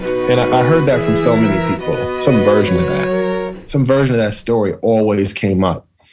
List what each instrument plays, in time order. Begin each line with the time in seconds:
0.00 cello B2, viola D#4, violin F#4 B4
0.88 cello E3, viola E4, violin G#4 E5
1.34 violin A#4
1.76 cello B3, viola F#4, violin B4 D#5
2.65 cello F#3, violin C#5
3.09 violin A#4